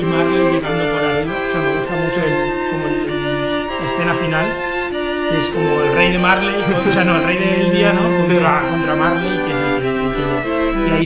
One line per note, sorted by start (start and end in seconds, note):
0.00 0.62 C4
0.00 0.64 E4
0.00 0.61 G4
0.00 0.62 C5
0.62 1.23 D4
0.62 1.26 A4
0.62 1.24 D5
0.62 1.25 F5
1.23 1.84 E4
1.23 1.87 G4
1.23 3.07 C5
1.23 1.86 G5
1.86 2.47 F4
1.86 3.68 F4
1.86 3.08 A5
2.47 3.08 D#4
3.07 3.68 D4
3.07 3.68 D5
3.07 4.30 A#5
3.68 4.29 E4
3.68 4.27 G4
3.68 4.90 C5
4.27 6.72 F4
4.27 4.90 F4
4.27 4.91 A5
4.90 5.51 D4
4.90 5.52 D5
4.90 5.54 A#5
5.52 6.14 C4
5.52 6.13 A4
5.52 6.13 A5
6.13 6.75 A#3
6.13 6.75 D5
6.13 7.36 G5
6.75 7.35 C4
6.75 7.36 E4
6.75 9.17 C5
7.35 8.57 F3
7.35 8.59 F4
7.35 8.58 A5
8.59 9.21 C4
8.59 9.20 E4
8.59 9.49 G5
9.17 9.82 B3
9.17 9.81 D4
9.17 10.40 G4
9.49 9.79 F5
9.81 10.12 C4
9.81 11.02 E5
10.13 10.42 B3
10.13 10.44 D4
10.42 10.73 A3
10.42 11.02 E4
10.42 10.73 C5
10.73 11.02 G3
10.73 11.02 B4